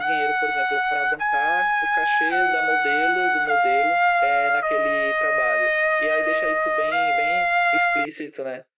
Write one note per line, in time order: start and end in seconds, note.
0.00 1.15 F#5
1.19 2.31 G#5
2.31 3.46 F#5
3.47 4.62 F5
4.62 6.91 D#5
6.91 8.05 F5